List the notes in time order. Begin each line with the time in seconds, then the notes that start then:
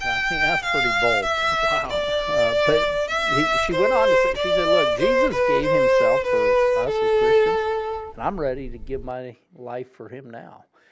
0.00 G5
0.62 F5
1.22 E5
1.89 D5
3.07 E5
3.72 C5
4.35 D5
4.99 C5
5.32 B4
5.62 C5
6.24 B4
6.86 A4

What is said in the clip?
I mean, that's pretty bold. Wow. Uh, but he, she went on to say, She said, Look, Jesus gave himself for us as Christians, and I'm ready to give my life for him now.